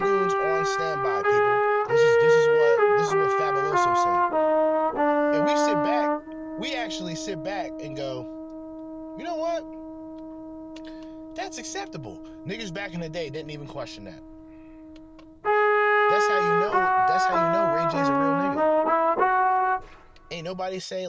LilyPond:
\new Staff \with { instrumentName = "trombone" } { \time 4/4 \tempo 4 = 97 g'2 gis'4 ais'4~ | ais'8 gis'8 g'4 f'4 dis'4 | d'2 dis'2~ | dis'1~ |
dis'1~ | dis'1~ | dis'4 gis'2 fis'4 | e'4 cis'4 dis'8 e'8 fis'4 | }